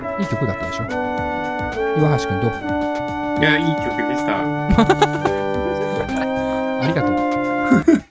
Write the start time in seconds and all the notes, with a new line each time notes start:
0.00 C#4 E4 A4 E5
0.87 B3 D4 F#5
1.72 A3 C#4 G5
2.60 D4 F#5
4.37 D3
5.20 G3 B4 G5
6.07 C4 D#4 C5
6.97 D4 F4 F5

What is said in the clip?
いい曲だったでしょ？岩橋くんどう？いや、いい曲でした。ありがとう。うん